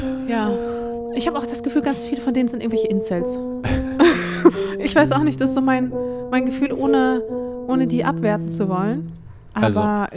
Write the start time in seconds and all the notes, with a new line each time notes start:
0.00 C4
0.44 A#3
2.69 A3
3.18 B3
3.67 C4
4.10 F3
4.53 G3
4.97 C3
5.42 C4
5.91 B3
6.34 C4
6.83 A3
7.29 B3
7.71 E3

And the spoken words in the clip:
Ja. Ich habe auch das Gefühl, ganz viele von denen sind irgendwelche Incels. ich weiß auch nicht, das ist so mein, mein Gefühl, ohne, ohne die abwerten zu wollen. Aber also.